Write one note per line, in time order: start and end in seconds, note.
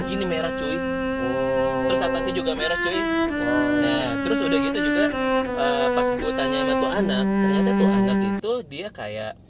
0.00 2.56 C4
2.58 2.92 F4
2.92 3.29 E4
3.29 4.02 D4
4.03 4.75 C#4
4.75 5.11 D4
5.11 5.45 C4
5.45 6.18 B3
6.21 6.93 C4
6.93 8.39 G3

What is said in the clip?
ini merah cuy Oh. terus atasnya juga merah cuy Wow. nah terus udah gitu juga eh, pas gue tanya sama tuh anak ternyata tuh anak itu dia kayak